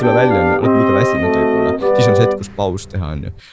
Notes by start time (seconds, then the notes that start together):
0.00 B3 D4 G4 G5
0.30 F5
0.61 C4 D#5
1.19 A3 F#4
1.78 G3 B3 G4 D5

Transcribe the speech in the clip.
tule välja, on ju, oled liiga väsinud võib-olla, siis on see hetk, kus paus teha, on ju.